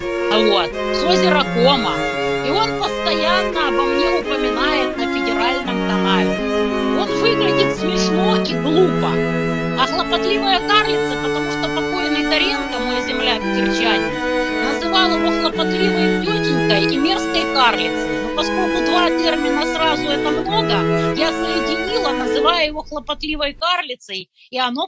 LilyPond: <<
  \new Staff \with { instrumentName = "violin" } { \time 4/4 \tempo 4 = 85 cis''4 dis''4 f''2 | dis''4 cis''4 dis''4 f''4 | dis''2 cis''4 dis''4 | e''2. fis''4~ |
fis''2. g''4 | fis''4 e''4 fis''4 gis''4 | fis''2 gis''4 fis''4~ | fis''4 e''4 fis''2 | }
  \new Staff \with { instrumentName = "violin" } { \time 4/4 ais'4 c''4 cis''2 | c''4 ais'4 gis'8 fis'8 f'4 | ais'4 gis'8 fis'8 e'4 fis'4 | gis'2 a'2~ |
a'2 b'2~ | b'2 a'4 gis'4 | cis''4 b'2.~ | b'8 a'8 gis'4 cis''4 b'8 a'8 | }
  \new Staff \with { instrumentName = "viola" } { \time 4/4 f'4 fis'4 gis'2~ | gis'4 f'4 dis'4 cis'4~ | cis'4 c'4 gis4 a4 | b2 cis'4 d'4~ |
d'2. e'4 | dis'4 e'4 dis'4 e'4~ | e'4 dis'4 e'2 | dis'4 e'2 dis'4 | }
  \new Staff \with { instrumentName = "cello" } { \time 4/4 ais4 gis8 fis8 f8 dis8 cis4 | gis4 ais4 c'4 cis'4 | fis4 gis4 cis4 fis4 | e2 a4 d4~ |
d4 d'8 cis'8 b8 a8 g8 a8 | b8 a8 gis4 fis4 e4 | a2 gis8 a8 b4 | b,4 e4 a4 b4 | }
>>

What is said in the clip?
Вот, с озера Кома. И он постоянно обо мне упоминает на федеральном канале. Он выглядит смешно и глупо. А хлопотливая карлица, потому что покойный Доренко, мой земляк кирчанин, называл его хлопотливой тетенькой и мерзкой карлицей. Но поскольку два термина сразу это много, я соединила, называя его хлопотливой карлицей, и оно